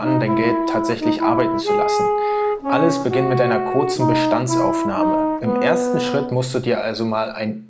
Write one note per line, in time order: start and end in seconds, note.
0.00 0.23 D#4
0.23 0.94 E4
0.98 1.16 D#4
1.16 1.63 E4
1.63 2.57 G#4
2.60 3.07 C#4
3.07 3.96 F#4
3.96 4.43 D#4
4.45 4.92 E4
4.93 5.40 D#4
5.41 6.35 B3